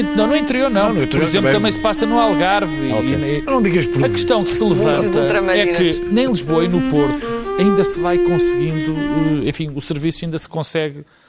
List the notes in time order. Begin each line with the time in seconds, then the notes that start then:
0.00 D4
0.52 D#4
1.97 D4
2.46 D#4
3.49 F4
6.46 A#3
6.72 C4
6.95 D4
7.21 A#3
7.44 G4
7.95 F4
8.70 D#4
8.94 D4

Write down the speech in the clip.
No, no interior não. não no interior por exemplo, também... também se passa no Algarve. Okay. E, não digas por A questão que se levanta é que nem Lisboa e no Porto ainda se vai conseguindo, eh, enfim, o serviço ainda se consegue,